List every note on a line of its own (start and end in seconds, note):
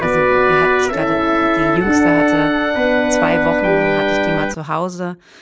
0.00 0.90 B3
0.00 0.92 F#4
0.00 0.91 B4
0.00 0.87 D5
0.87 1.81 C#4
0.87 1.83 E4
0.87 2.74 A4
0.87 1.78 E5
1.80 4.54 D4
1.80 2.75 D4
1.80 3.62 F#5
2.74 3.64 B3
2.74 4.54 B4
3.62 4.54 G3
3.62 4.53 G5